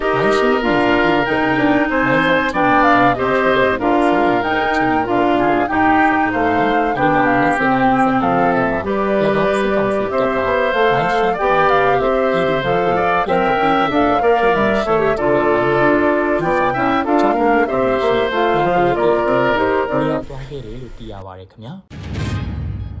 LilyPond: <<
  \new Staff \with { instrumentName = "flute" } { \time 4/4 \tempo 4 = 95 dis''4 f''4 g''4 gis''4 | g''8 f''8 dis''4 f''4 g''4 | f''4 g''4 f''4 g''8 f''8 | g''4 f''8 e''8 d''2 |
e''4 f''4 g''8 f''8 e''4 | f''4 g''4 f''4 e''4 | d''2 g''4 f''4 | e''4 f''4 d''4 c''8 d''16 dis''16 | }
  \new Staff \with { instrumentName = "oboe" } { \time 4/4 ais'2. c''4 | d''4 c''4 ais'2~ | ais'8 gis'8 g'4 c''4 g'4~ | g'4 a'4 b'2 |
c''2 d''4 c''4~ | c''8 d''8 e''4. d''4 cis''8 | a'2 d''8 e''8 a'8 ais'8 | c''2 ais'2 | }
  \new Staff \with { instrumentName = "clarinet" } { \time 4/4 g'4 f'4 dis'2 | d'4 g'4 f'4 dis'4 | f'4 dis'2 d'4 | c'2 g'2~ |
g'4 a'4 g'2 | a'4 ais'4 a'8 ais'4 a'16 g'16 | f'2~ f'8 e'8 f'8 d'8 | g'4 f'2 g'8 dis'8 | }
  \new Staff \with { instrumentName = "bassoon" } { \time 4/4 dis'4 d'4 dis'8 d'8 c'4 | b4 c'4 d'4 dis'4 | d'4 dis'4 a4 b4 | c'4 f4 g2 |
c'8 b8 a4 b4 c'4 | f4 c'8 cis'8 d'8 ais8 g8 a8 | d4 d'4 b8 cis'8 d'8 ais8 | c'8 ais8 a8 f8 ais8 c'8 dis'8 c'8 | }
>>